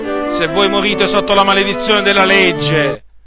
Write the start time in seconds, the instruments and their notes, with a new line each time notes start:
0.00 double bass B3, viola D4, violin G4, flute D5
0.26 violin F4
0.43 double bass C4, viola C4, violin E4, flute E5
0.87 double bass F#3, violin A4, flute D5
1.30 double bass G#3, viola B3, violin B4
1.72 flute E5
2.14 double bass A3, viola C#4, violin A4
2.52 double bass D3, viola D4, flute D5
2.77 violin G#4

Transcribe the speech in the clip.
se voi morite sotto la maledizione della legge,